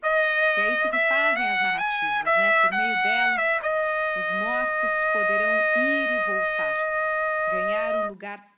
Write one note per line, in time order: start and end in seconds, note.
0.02 0.91 D#5
0.91 1.36 E5
1.36 1.78 F#5
1.78 2.23 G#5
2.25 2.70 E5
2.71 3.37 F#5
3.37 3.60 E5
3.62 8.13 D#5